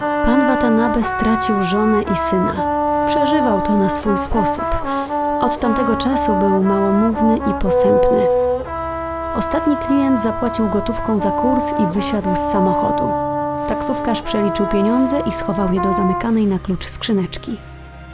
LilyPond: \new Staff \with { instrumentName = "trombone" } { \time 4/4 \tempo 4 = 118 d'2 fis'2 | e'4 d'2. | cis'8 d'8 e'8 cis'8 d'4 cis'4 | d'4 e'4 d'8 cis'8 b4~ |
b4 e'2.~ | e'2 d'4. cis'8 | d'1 | e'2. f'4 | }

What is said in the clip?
Pan Watanabe stracił żonę i syna. Przeżywał to na swój sposób. Od tamtego czasu był małomówny i posępny. Ostatni klient zapłacił gotówką za kurs i wysiadł z samochodu. Taksówkarz przeliczył pieniądze i schował je do zamykanej na klucz skrzyneczki.